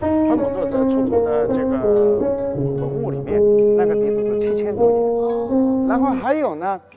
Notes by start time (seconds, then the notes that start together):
0.01 D#4
0.37 C#4
0.72 C4
1.11 A#3
1.48 C4
1.81 G#3
2.20 C#4
2.54 C#3
3.29 G#3
4.77 A#3
5.49 C4